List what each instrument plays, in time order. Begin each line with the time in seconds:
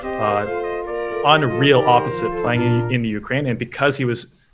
0.00 tuba C4, saxophone G4, viola C5, trumpet D#5
0.24 tuba A#3
0.43 tuba A3, saxophone F4, trumpet F5
0.63 trumpet D#5
0.83 tuba A#3, viola A#4, trumpet D5
1.09 tuba A3
1.28 tuba G3, saxophone D#4, trumpet D#5
1.45 tuba F3, saxophone F4, viola A4
1.68 tuba D#3, saxophone G4, viola A#4, trumpet D5
1.91 trumpet C5
2.11 tuba F3, saxophone F4
2.31 viola A4
2.43 saxophone D#4
2.53 tuba A#2, saxophone D4, viola F4, trumpet A#4